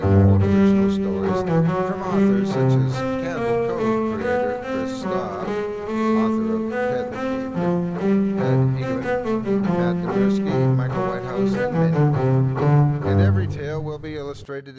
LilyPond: \new Staff \with { instrumentName = "double bass" } { \time 4/4 \tempo 4 = 143 g,4 g2 fis8 e8 | fis4 g4 c4 c'4 | ais4 a4 b4 c'4 | fis4 gis4 a2 |
b4 c'4 f4 g4 | c4 c'8 b8 a8 g8 f4 | g4 c4 fis4 g8 b8 | e8 d8 c4 d4 g,4 | }